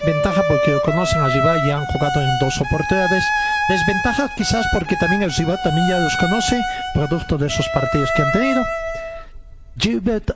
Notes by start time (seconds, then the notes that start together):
0.00 D5
0.87 E5
1.76 F#5
2.63 G#5
4.38 F#5
4.85 G#5
5.27 F#5
7.48 E5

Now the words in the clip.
ventaja porque lo conocen a Rival y han jugado en dos oportunidades, desventaja quizás porque también el Rival también ya los conoce, producto de esos partidos que han tenido. Gilbert